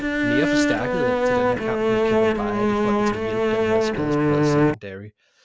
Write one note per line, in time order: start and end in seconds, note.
0.00 0.77 D4
0.77 1.56 B3
1.58 2.35 A3
2.35 3.14 G#3
3.14 3.93 A3
3.96 4.74 D3